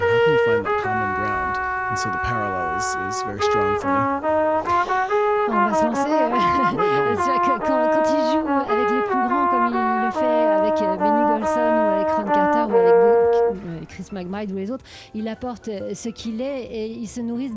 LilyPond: \new Staff \with { instrumentName = "trombone" } { \time 4/4 \tempo 4 = 142 ais'4. gis'8 fis'2~ | fis'1 | gis'4 cis'4 dis'4 f'8 fis'8 | gis'4 f'8 dis'8 cis'8 dis'8 f'4 |
gis'4 f'4 dis'2 | cis'8 gis'4 fis'8 f'4 fis'4 | dis'2 d'4 dis'4~ | dis'4 d'4 ais2 | }